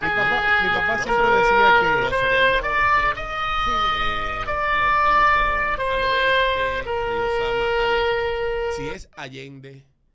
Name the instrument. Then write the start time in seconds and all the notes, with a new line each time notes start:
oboe
0.01 G#4
1.07 A#4
2.11 C5
2.62 D5
3.16 D#5
4.46 D5
5.78 C5
6.85 A#4